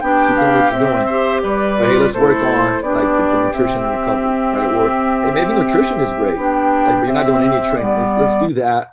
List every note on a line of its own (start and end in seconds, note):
0.00 0.72 B3
0.00 0.72 D4
0.00 1.06 G4
0.00 0.35 G5
0.36 0.70 F5
0.70 1.42 C4
0.70 1.07 C4
0.70 1.41 E5
1.06 1.77 G4
1.06 1.41 C5
1.41 2.13 G3
1.41 2.13 B4
1.41 2.12 D5
1.77 2.13 F4
2.13 2.81 A3
2.13 2.83 E4
2.13 2.83 A4
2.13 2.82 C5
2.81 3.51 B3
2.81 3.53 D4
2.81 8.48 G4
2.81 3.52 D5
3.53 6.36 C4
3.53 6.35 E5
6.36 7.05 B3
6.36 7.08 D4
6.36 7.08 G5
7.05 7.75 C4
7.05 7.78 C4
7.05 7.77 E5
7.77 8.49 G3
7.77 8.49 B3
7.77 8.47 D5